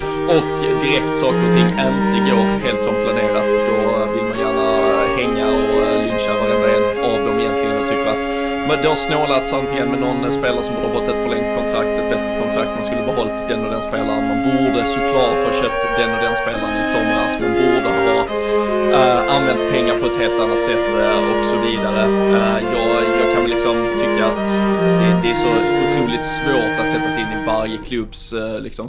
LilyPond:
<<
  \new Staff \with { instrumentName = "violin" } { \time 4/4 \tempo 4 = 69 ais'2. c''4~ | c''4 cis''4 dis''2 | f''1 | dis''1 |
f''2 g''4 gis''4 | f''4 dis''4 f''8 dis''8 d''4~ | d''4 dis''4 f''4 d''4 | dis''4 f''4 g''2 | }
  \new Staff \with { instrumentName = "violin" } { \time 4/4 g'4. gis'8 ais'4 gis'4~ | gis'4 g'4 gis'4 c''4 | cis''2 gis'2~ | gis'1~ |
gis'4 cis''2 dis''4 | gis'8 ais'8 c''2 ais'4~ | ais'2 c''4 ais'4~ | ais'1 | }
  \new Staff \with { instrumentName = "viola" } { \time 4/4 dis'1~ | dis'4 cis'4 c'8 dis'8 gis'4~ | gis'2 cis'2 | c'1 |
cis'4 gis'4 ais'4 dis'4 | f'8 g'8 gis'8 fis'8 f'2~ | f'4 g'4 f'2 | g'4 f'4 dis'2 | }
  \new Staff \with { instrumentName = "cello" } { \time 4/4 dis4. f8 g4 gis4~ | gis4 ais4 c'4 gis4 | cis'2. cis4 | gis1 |
cis'4. c'8 ais4 c'4 | cis'4 gis4 a4 ais4 | gis4 g4 a4 ais8 gis8 | g8 f8 dis8 d8 dis2 | }
>>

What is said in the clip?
Och direkt saker och ting inte går helt som planerat, då vill man gärna hänga och lyncha varenda en av dem egentligen och tycker att det har snålats antingen med någon spelare som borde ha fått ett förlängt kontrakt, ett bättre kontrakt, man skulle behållit den och den spelaren, man borde såklart ha köpt den och den spelaren i somras, man borde ha Uh, använt pengar på ett helt annat sätt uh, och så vidare. Uh, jag, jag, kan väl liksom tycka att det, det, är så otroligt svårt att sätta sig in i varje klubbs liksom